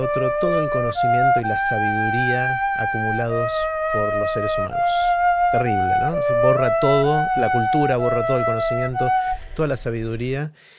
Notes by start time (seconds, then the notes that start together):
0.00 D5
0.94 F5
1.41 G5
3.27 D#5
4.69 F5
5.63 F#5
6.12 D5
6.56 E5
7.03 F#5
7.97 E5
8.91 F#5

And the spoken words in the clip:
otro todo el conocimiento y la sabiduría acumulados por los seres humanos terrible, ¿no? Borra todo, la cultura, borra todo el conocimiento, toda la sabiduría.